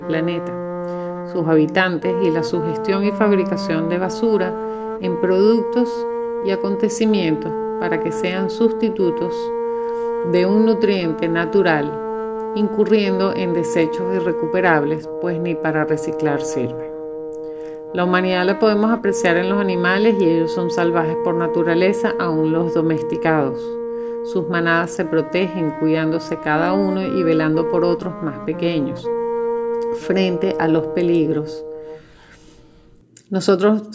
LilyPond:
\new Staff \with { instrumentName = "bassoon" } { \time 4/4 \tempo 4 = 60 f2 ais8 a8 g4 | a4 ais2 a4~ | a4 ais2 a4~ | a4 ais2 dis4~ |
dis2 dis'4 ais4~ | ais1~ | ais4 dis'4. d'8 c'8 ais8 | gis8 f8 ais4 dis2 | }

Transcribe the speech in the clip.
planeta, sus habitantes y la sugestión y fabricación de basura en productos y acontecimientos para que sean sustitutos de un nutriente natural, incurriendo en desechos irrecuperables, pues ni para reciclar sirven. La humanidad la podemos apreciar en los animales y ellos son salvajes por naturaleza, aún los domesticados. Sus manadas se protegen cuidándose cada uno y velando por otros más pequeños, frente a los peligros. Nosotros,